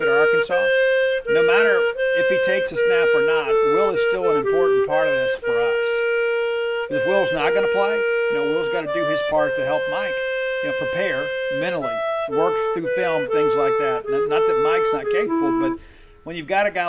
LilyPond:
\new Staff \with { instrumentName = "clarinet" } { \time 4/4 \tempo 4 = 122 ais'4 c''4. ais'4. | c''4. ais'4. a'4 | ais'8 a'8 g'4 c''4 ais'4~ | ais'2 c''4 ais'4~ |
ais'2 d''4 c''4~ | c''1 | e''4 a'4 b'4 a'4~ | a'8 gis'8 a'4. gis'8 e'4 | }